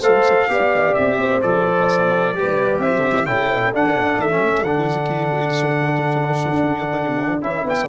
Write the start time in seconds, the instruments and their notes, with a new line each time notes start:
0.00 tuba A3, trombone A4, horn C5, trumpet F5
0.48 tuba B3, trombone G4, horn D5
0.94 tuba C4, trumpet E5
1.18 horn C5
1.41 tuba F3, trombone A4, trumpet D5
2.33 tuba G3, trombone G4, horn B4
2.78 tuba C4, horn C5, trumpet E5
3.25 tuba C#4, trombone E4, horn A4, trumpet G5
3.72 trombone D4, tuba D4, trumpet F#5
4.18 tuba A3, trumpet E5
4.30 trombone C#4
4.63 tuba D3, trombone D4, trumpet F#5
6.50 tuba D4
7.41 tuba C#4, trombone E4, trumpet E5
7.63 tuba B3, horn B4, trumpet G5